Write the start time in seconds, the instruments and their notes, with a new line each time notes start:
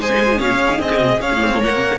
0.00 cello G#3, viola G#4, violin C5 G#5
0.38 cello C#4, violin C#5 F5
0.79 cello C4, violin D#5
1.20 cello C#4, violin C#5 F5
1.41 cello C4
1.59 cello A#3, viola A#4, violin F#5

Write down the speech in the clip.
sé, güey, es como que, Mm. que los gobiernos te